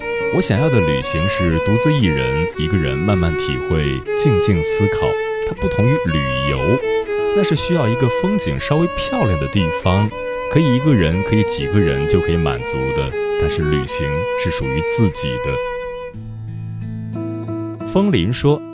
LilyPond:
\new Staff \with { instrumentName = "violin" } { \time 4/4 \tempo 4 = 119 ais'4 b'4 cis''4 b'4 | ais'4 fis'2. | gis'4 a'2 b'4 | cis''4 b'8 a'8 gis'4 b'4~ |
b'4 cis''2 b'8 ais'8 | b'2 ais'4 gis'4~ | gis'4 ais'4 gis'4 fis'8 b'8~ | b'4 ais'4 b'2 | }